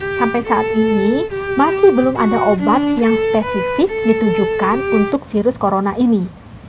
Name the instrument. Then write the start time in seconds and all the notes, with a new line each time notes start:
violin
0.00 G4
0.44 A4
1.29 G4
2.15 F#4
2.59 D4
3.00 A4
3.41 B4
3.88 A4
4.71 G4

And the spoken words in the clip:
sampai saat ini masih belum ada obat yang spesifik ditujukan untuk virus corona ini.